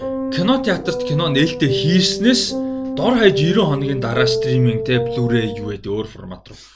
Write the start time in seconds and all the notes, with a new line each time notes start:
0.00 C4
0.83 B3
1.65 G3
2.49 C4
3.28 G3
4.13 A3
4.92 A#3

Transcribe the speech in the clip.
кино театрт кино нээлттэй хийснээс дор хаяж 90 хоногийн дараа стриминг те Blu-ray юу гэдэг өөр формат руу